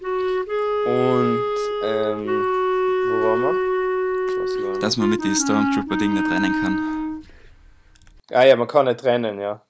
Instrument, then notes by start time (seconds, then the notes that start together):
clarinet
0.00 F#4
0.46 G#4
2.24 F#4
4.97 F4
5.18 D#4
5.38 C#4
5.86 D#4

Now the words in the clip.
Und ähm, wo waren wir? Nicht mehr. Dass man mit den Stormtrooper-Ding nicht rennen kann. Ah ja, man kann nicht trennen, ja.